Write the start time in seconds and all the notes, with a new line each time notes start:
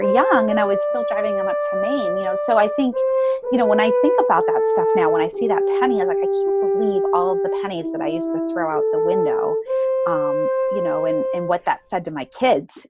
0.00 C5
0.48 D5
2.92 C5
3.43 B4
4.34 A4
5.33 G4
7.79 E4
8.71 A4
9.66 C5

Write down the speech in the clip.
young and I was still driving them up to Maine, you know. So I think, you know, when I think about that stuff now, when I see that penny, I'm like, I can't believe all of the pennies that I used to throw out the window. Um, you know, and and what that said to my kids,